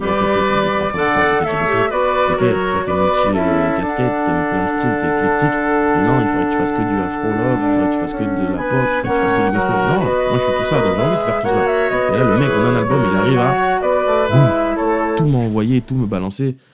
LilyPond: <<
  \new Staff \with { instrumentName = "flute" } { \time 4/4 \tempo 4 = 126 d''2 fis''4 e''4 | d''4 cis''4 d''4 e''4 | fis''1~ | fis''1~ |
fis''2 gis''4 fis''4~ | fis''4 dis''2 e''4 | fis''8 e''8 dis''4 cis''2 | fis''4 d''4 e''4 cis''4 | }
  \new Staff \with { instrumentName = "oboe" } { \time 4/4 b'2 d''4 cis''4 | b'4 ais'4 b'4 a'4~ | a'1~ | a'1~ |
a'2 b'4 cis''4 | ais'4 b'2. | cis''4. b'4. ais'4 | cis''4 b'2 a'4 | }
  \new Staff \with { instrumentName = "clarinet" } { \time 4/4 g'2 a'4. g'8 | fis'2. e'4 | d'1~ | d'1~ |
d'2. cis'4 | fis'2. gis'4 | fis'4. gis'16 a'16 gis'4 fis'4~ | fis'2 e'2 | }
  \new Staff \with { instrumentName = "bassoon" } { \time 4/4 g2 d4 a4 | b4 fis4 b4 cis'4 | d'2 d2~ | d1 |
d'4 cis'4 b4 ais4 | fis4 b4. ais8 gis4 | ais4 b4 e4 fis4~ | fis4 b8 a8 gis4 a4 | }
>>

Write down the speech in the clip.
gros conflit avec les différents producteurs avec lesquels j'ai bossé. Ok, toi, t'es multi-casquette, t'aimes plein de styles, t'es éclectique. Mais non, il faudrait que tu fasses que du afro-love, il faudrait que tu fasses que de la pop, il faudrait que tu fasses que du gospel. Non, moi, je suis tout ça, donc j'ai envie de faire tout ça. Ouais. Et là, le mec, en un album, il arrive à. Boum Tout m'a envoyé, tout me balancer.